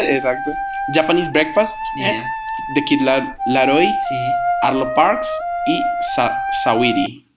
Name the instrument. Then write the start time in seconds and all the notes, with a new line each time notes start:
flute
0.00 G5
1.31 A5
3.37 G5
4.04 F5
4.72 D#5
5.39 F5
6.07 G5
6.74 F5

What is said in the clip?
Exacto. Japanese Breakfast, Ni eh. The Kid La- Laroi, Sí. Arlo Parks y Sa Sawiri.